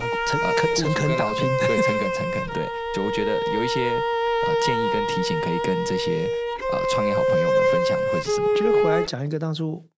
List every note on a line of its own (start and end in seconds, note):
0.00 0.80 A#4
0.83 2.47 C5
2.47 6.58 A#4
6.60 8.24 C5
8.25 9.07 G#4